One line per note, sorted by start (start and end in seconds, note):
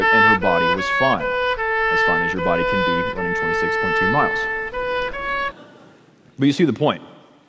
0.00 0.38 A4
0.41 0.77 B4
0.77 1.16 C#5
1.19 1.57 B4
1.57 2.36 A4
2.37 3.16 B4
3.16 4.72 A4
4.72 5.11 B4
5.12 5.51 C#5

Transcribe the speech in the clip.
it, and her body was fine. As fine as your body can be running 26.2 miles. but you see the point.